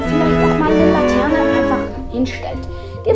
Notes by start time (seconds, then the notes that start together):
0.00 E3 B3 E5
0.08 G#4
0.65 F#3 A3 F#4 D5
0.95 G#3 B3
1.26 A3 C#4 E4 C#5
1.61 G#3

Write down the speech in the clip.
vielleicht auch mal eine Laterne einfach hinstellt. Der